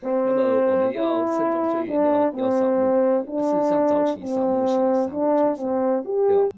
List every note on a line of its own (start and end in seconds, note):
0.02 0.94 C4
0.94 1.87 E4
1.88 2.33 D4
2.33 3.26 C4
3.26 4.19 D4
4.20 5.11 C4
5.11 5.57 D4
5.57 6.03 C4
6.04 6.51 G4